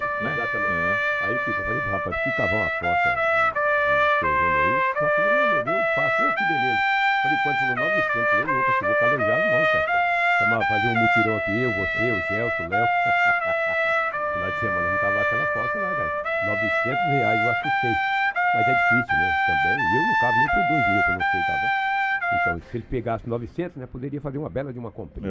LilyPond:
\new Staff \with { instrumentName = "trumpet" } { \time 4/4 \tempo 4 = 85 d''2. e''4 | f''8 e''8 d''4 c''4 d''4 | e''4 g''2 dis''8 d''8 | c''8 d''8 dis''4 f''4 g''8 f''8 |
e''2 f''4 e''4 | d''2. e''4 | f''4 g''4 f''4 g''4 | a''4 f''4 g''4. f''8 | }